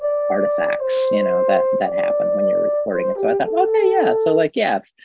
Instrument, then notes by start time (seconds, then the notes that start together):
horn
0.00 D5
0.79 C5
1.85 D5
2.91 C5
3.16 G4
3.44 A4